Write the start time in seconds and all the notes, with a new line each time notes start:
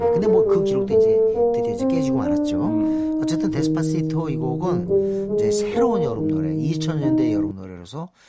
0.00 A#3
0.23 A3
0.44 G3
0.90 A3
1.34 A#3
1.78 C4
2.22 D4
2.64 D#4
3.53 D#3
4.62 F3
4.88 G3
5.28 G#3
5.74 A#3
6.16 D#3
7.01 D#4